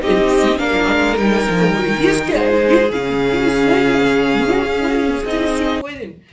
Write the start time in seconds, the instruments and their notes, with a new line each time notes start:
0.00 cello C4, viola D#4, violin G4 D#5
0.58 cello A#3, viola D4, violin A#4 F5
0.92 cello G#3
1.17 cello G3, viola D#4, violin G5
1.48 cello F3
1.72 cello D#3
2.31 cello G#3, violin G#4 C5
2.90 cello C#3, viola C#4, violin F5
4.65 cello C#4
5.24 cello C4, viola D#4, violin D#5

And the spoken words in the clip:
el- sí, el vato terminó así como de, y es que hay gente que tiene sueños y no lo pueden y ustedes sí pueden.